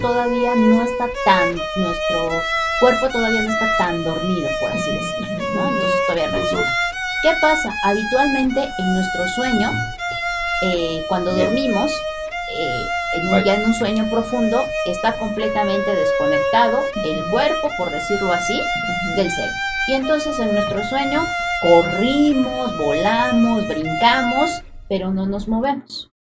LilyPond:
\new Staff \with { instrumentName = "violin" } { \time 4/4 \tempo 4 = 78 b'4. cis''8 dis''4 e''4 | fis''8 e''8 dis''2 cis''4 | dis''8 f''8 fis''4 gis''4 fis''4~ | fis''4 f''4 dis''2 |
f''2 dis''2 | cis''2 dis''4 f''4~ | f''4 g''4 dis''4 f''4~ | f''4 dis''2 f''4 | }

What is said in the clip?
todavía no está tan nuestro cuerpo todavía no está tan dormido, por así decirlo, ¿no? Entonces todavía reacciona. ¿Qué pasa? Habitualmente en nuestro sueño, eh, cuando Bien. dormimos, eh, en un- Vaya. ya en un sueño profundo, está completamente desconectado el cuerpo, por decirlo así, del cerebro. Y entonces en nuestro sueño corrimos, volamos, brincamos, pero no nos movemos.